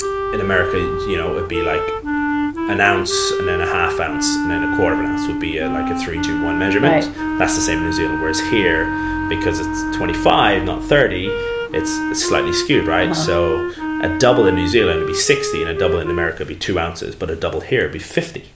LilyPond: \new Staff \with { instrumentName = "clarinet" } { \time 4/4 \tempo 4 = 118 g'2. a'4 | d'4 e'8 f'8 g'2 | d'2. c'4 | d'2 dis'2~ |
dis'1~ | dis'2 ais'4 dis'4 | f'4 dis'4 f'4 dis'4 | d'4 g'4 gis'4 g'8 f'8 | }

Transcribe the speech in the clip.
in America, you know, it'd be like an ounce and then a half ounce and then a quarter of an ounce would be a, like a three to one measurement. Right. That's the same in New Zealand. Whereas here, because it's 25, not 30, it's slightly skewed, right? So a double in New Zealand would be 60 and a double in America would be two ounces, but a double here would be 50.